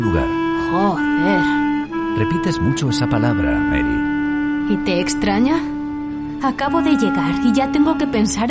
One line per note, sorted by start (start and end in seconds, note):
0.00 0.92 E4
0.93 1.87 D4
1.89 2.83 E4
2.85 6.57 D4
6.57 8.42 C#4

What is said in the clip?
lugar. Joder. Repites mucho esa palabra, Mary. ¿Y te extraña? Acabo de llegar y ya tengo que pensar